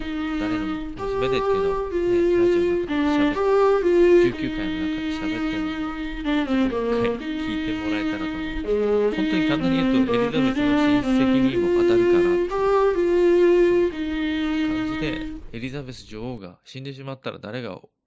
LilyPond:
\new Staff \with { instrumentName = "viola" } { \time 4/4 \tempo 4 = 125 dis'2 g'2 | f'2 d'4 g'4 | f'4 dis'2.~ | dis'4 d'8 c'8 ais4 dis'4~ |
dis'2 gis4 dis'4 | c'4 ais8 c'8 d'4 c'4 | f'2 g'4 f'4~ | f'4 dis'2. | }